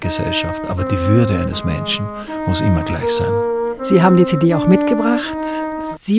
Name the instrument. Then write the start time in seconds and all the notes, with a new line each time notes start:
bassoon
0.01 D#4
0.76 C4
1.50 G#3
2.26 D#4
3.00 A#3
3.78 C4
4.48 D4
5.23 D#4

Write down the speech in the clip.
Gesellschaft. Aber die Würde eines Menschen muss immer gleich sein. Sie haben die CD auch mitgebracht. Sie